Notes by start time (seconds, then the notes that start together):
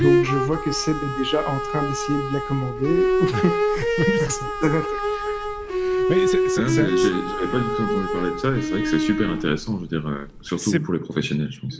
0.00 F4
0.26 G4
0.53 G#4
2.84 F#4
3.32 G#4
3.81 A#4
4.26 G#4
5.69 F#4
6.66 E4
6.87 F#4
7.11 G#4
8.54 D#4